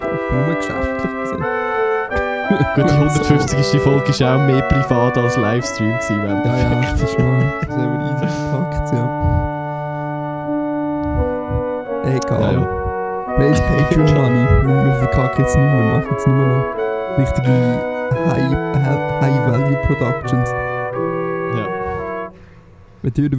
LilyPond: <<
  \new Staff \with { instrumentName = "trumpet" } { \time 4/4 \tempo 4 = 86 e''2 fis''4 g''4 | fis''4 e''4 fis''8 e''8 d''4 | e''4 fis''4 e''4 fis''4~ | fis''1~ |
fis''2. dis''4 | e''4 fis''8 e''8 dis''4 cis''4 | fis''2 gis''8 fis''4. | e''4 d''4 cis''2 | }
  \new Staff \with { instrumentName = "horn" } { \time 4/4 b'4 c''2 d''8 e''8 | d''8 a'8 b'4 cis''4 b'4 | a'1~ | a'1 |
b'4 cis''4 ais'4 b'4~ | b'4 cis''4 b'8 a'8 gis'4 | cis''4 b'4. a'8 b'4~ | b'8 ais'8 b'2 ais'4 | }
  \new Staff \with { instrumentName = "trombone" } { \time 4/4 g'2 a'4 g'8 e'8 | fis'4 g'4 fis'2 | e'4 d'4 cis'4 d'4~ | d'1~ |
d'4 cis'4 fis'2 | gis'4 fis'2 e'4~ | e'4 dis'4 e'4 d'4 | e'4 fis'4 g'4 fis'8 e'8 | }
  \new Staff \with { instrumentName = "tuba" } { \time 4/4 e'8 d'8 c'4 b8 a8 b8 cis'8 | d'4 g4 ais4 b4 | cis'4 d'4 a4 d4~ | d2. d'4 |
b4 ais4 fis4 b4 | ais8 gis8 ais4 b8 c'8 cis'8 b8 | a8 fis8 b4 e4 d4 | cis4 b,4 e4 fis4 | }
>>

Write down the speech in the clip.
getroffen, nur geschäftlich bis jetzt. Gut, die Wenn man so 150. Folge war auch mehr privat als Livestream. Gewesen, im. Ja, ja, das ist wahr. Das haben wir easy verpackt, ja. Egal. Ja, ja. Wir haben jetzt Patreon. Money. Wir, wir verkacken jetzt nicht mehr. Wir machen jetzt nur noch richtige High, High, High Value Productions. Ja. Wenn ihr